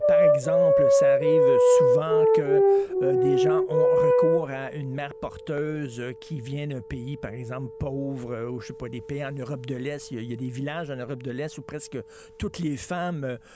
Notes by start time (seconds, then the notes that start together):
0.00 D5
0.43 C#5
1.20 B4
2.06 A4
2.45 G4
2.90 F#4
3.68 B4
4.48 A4